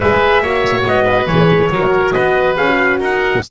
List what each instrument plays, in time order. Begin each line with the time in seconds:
0.00 double bass G#3, horn G#4, oboe B4, trumpet E5
0.40 double bass A#3, horn F#4, oboe C#5
0.87 double bass B3, trumpet D#5
1.04 oboe B4
1.26 double bass E3, horn G#4, trumpet C#5
1.71 double bass F#3, horn F#4, oboe A#4
2.12 double bass B3, oboe B4, trumpet D#5
2.56 double bass C#4, horn G#4, trumpet F5
2.66 horn F#4
2.99 double bass D#4, oboe A#4, trumpet F#5